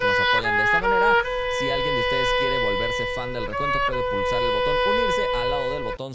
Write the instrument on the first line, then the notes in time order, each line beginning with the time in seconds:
oboe
0.00 B4
0.42 G#4
0.82 A#4
1.23 B4
3.51 C#5
3.91 B4